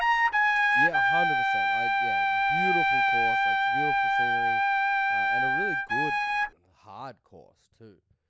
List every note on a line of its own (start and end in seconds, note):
0.00 0.29 A#5
0.32 0.91 G#5
0.92 5.89 G5
5.89 6.47 G#5